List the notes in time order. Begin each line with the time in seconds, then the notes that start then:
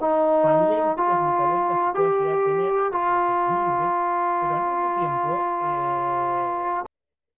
0.00 D#4
0.97 F4
1.94 G4
2.92 F4